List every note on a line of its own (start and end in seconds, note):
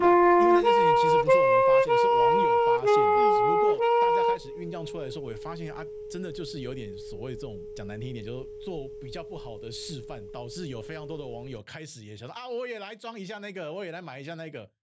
0.00 0.62 F4
0.62 1.24 A#4
1.26 1.86 C5
1.86 2.80 A#4
2.82 3.75 G#4
3.78 4.38 A#4
4.38 11.56 G#4